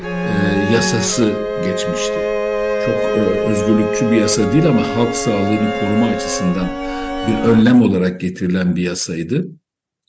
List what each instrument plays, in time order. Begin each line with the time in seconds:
0.00 cello F3, viola G#4, violin C#5 G#5
0.56 cello F#3
1.08 cello G#3, violin C5 D#5
4.37 cello C#4, violin C#5 F5
5.46 cello C4
6.57 cello A#3, viola C#4, violin F#5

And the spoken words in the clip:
e, yasası geçmişti. Çok e, özgürlükçü bir yasa değil ama halk sağlığını koruma açısından bir önlem olarak getirilen bir yasaydı.